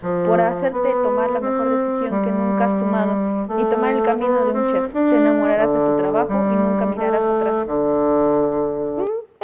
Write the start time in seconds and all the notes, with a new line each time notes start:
0.02 F3
0.71 B3
1.40 C4
2.10 G3
3.48 A3
4.19 B3
4.53 C4
4.93 D4
5.56 D3
6.28 G3
6.96 A3
7.66 D3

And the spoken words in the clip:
por hacerte tomar la mejor decisión que nunca has tomado y tomar el camino de un chef. Te enamorarás de tu trabajo y nunca mirarás atrás. Mm,